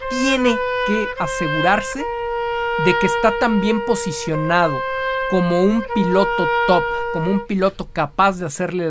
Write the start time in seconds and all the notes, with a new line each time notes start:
0.00 C5
0.36 B4
1.16 C5
1.97 A#4
4.32 C5
5.89 A#4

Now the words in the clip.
tiene que asegurarse de que está tan bien posicionado como un piloto top, como un piloto capaz de hacerle